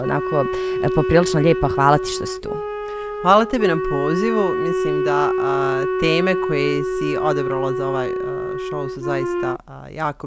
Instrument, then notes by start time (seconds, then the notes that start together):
clarinet
0.00 F#4
2.40 G#4
3.57 F#4
8.99 F4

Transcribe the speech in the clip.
onako eh, poprilično lijepo. Hvala ti što si tu. Hvala tebi na pozivu. Mislim da a, teme koje si odebrala za ovaj a, show su zaista a, jako